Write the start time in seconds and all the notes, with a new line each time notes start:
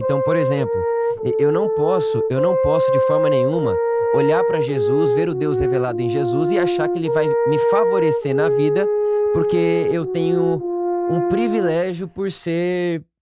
0.00 C5
0.57 A#4
1.17 A4
2.34 C5
3.51 A#4
4.67 G#4
5.28 F#4
5.88 F4
7.04 A#4
8.21 G#4
9.99 F#4
10.58 F4